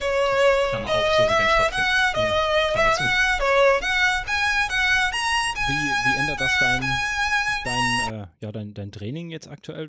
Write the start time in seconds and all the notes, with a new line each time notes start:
0.00 C#5
0.86 D#5
1.28 E5
1.71 F#5
2.14 D#5
2.75 E5
2.97 F#5
3.39 C#5
3.81 F#5
4.27 G#5
4.69 F#5
5.12 A#5
5.55 G#5
6.37 F#5
6.81 G#5
7.65 A#5